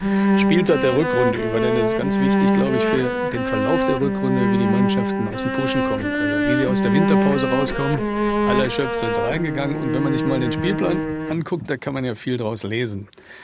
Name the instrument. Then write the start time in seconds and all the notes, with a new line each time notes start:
cello
0.00 G3
0.67 C4
1.00 B3
1.36 A3
2.01 G3
2.65 A3
2.99 B3
3.34 C4
4.01 G3
5.32 C4
6.01 D4
6.67 G3
7.33 C4
7.71 A#3
7.98 G#3
8.65 A#3
9.34 D#3